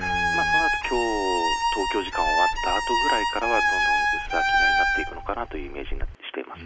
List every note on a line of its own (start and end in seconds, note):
0.00 0.82 G#5
0.82 2.11 A#5
2.12 2.55 A5
2.55 3.41 A#5
3.41 4.27 G#5
4.29 5.15 G5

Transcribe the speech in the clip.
まあ、そうなると今日東京時間終わった後ぐらいからはどんどん薄商いになっていくのかなというイメージになってしています。